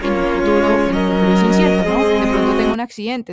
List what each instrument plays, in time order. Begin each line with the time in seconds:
0.00 cello A#3, viola C#4, violin F4 C#5
0.42 cello G#3
0.92 cello F#3, violin A#4 D#5
1.83 cello G#3, viola C4, violin G#4
2.31 violin F#4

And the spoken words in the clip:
en un futuro, el futuro es incierto, ¿no? De pronto tengo un accidente.